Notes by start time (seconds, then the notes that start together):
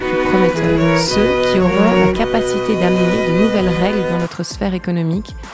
0.00 B3 D#4 F#4 B4
0.53 E3 E4 G#4
0.76 A#4 C#5
1.07 B2 F#4 B4 D#5
1.59 F#3 A#4 C#5
2.14 B2 B4 D#5
3.75 B3